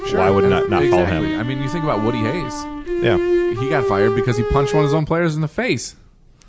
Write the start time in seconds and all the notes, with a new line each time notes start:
0.00 G4
0.69 F4
1.06 D#4
1.42 D4
2.85 F4
3.55 G4
4.28 G#4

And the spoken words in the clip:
Sure. Why would And not not exactly. follow him? i mean you think about woody hayes yeah, he got fired because he punched one of his own players in the face